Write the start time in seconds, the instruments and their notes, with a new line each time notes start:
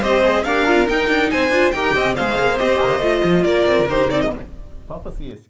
0.00 cello C4, viola G4, violin C5 D#5
0.24 viola G#4
0.44 cello D4, viola G4, violin A#4 F5
0.66 viola F4
0.87 viola D#4, cello D#4, violin G5
1.08 cello D4
1.30 cello C4, violin C5 G#5
1.50 cello D4, viola F4
1.71 cello D#4, viola G4, violin A#4 G5
1.95 cello C4, violin D#5
2.15 cello G#3, viola G#4, violin C5 F5
2.38 cello A#3
2.58 cello C4, viola G4, violin D#5
2.80 cello A#3
2.99 cello A3, viola F4
3.23 cello F3
3.43 cello A#3, violin A#4 D5
3.66 cello C4
3.88 cello D#4, viola G4, violin C5
4.09 cello C4, viola D#4, violin D5
4.21 violin D#5